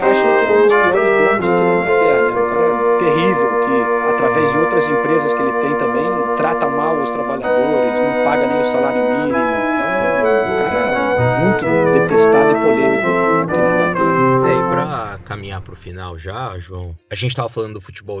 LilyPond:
<<
  \new Staff \with { instrumentName = "trumpet" } { \time 4/4 \tempo 4 = 129 c''4. d''8 e''4 f''4~ | f''4 d''2.~ | d''1~ | d''1 |
fis''1 | gis''2 fis''2~ | fis''4 e''8 d''8 cis''8 d''8 e''4~ | e''4 d''4 c''4 a'4 | }
  \new Staff \with { instrumentName = "horn" } { \time 4/4 g'4 gis'4 ais'4 a'4 | c''4 ais'2.~ | ais'1~ | ais'1 |
b'1~ | b'4 cis''4. a'8 b'4~ | b'8 a'8 gis'4 e'2 | a'4 d'4 g'4. f'8 | }
  \new Staff \with { instrumentName = "trombone" } { \time 4/4 dis'4. f'8 g'4 c'4 | f'1~ | f'1~ | f'1 |
dis'1 | e'2.~ e'8 cis'8 | dis'4 b4 a2 | c'4 b4 c'2 | }
  \new Staff \with { instrumentName = "tuba" } { \time 4/4 c'8 ais8 gis4 g4 f4 | a4 ais2.~ | ais1~ | ais1 |
b1 | e'8 dis'8 cis'8 b8 a8 fis8 b4 | b,4 e4 a4. g8 | f8 e8 f4 e8 c8 f4 | }
>>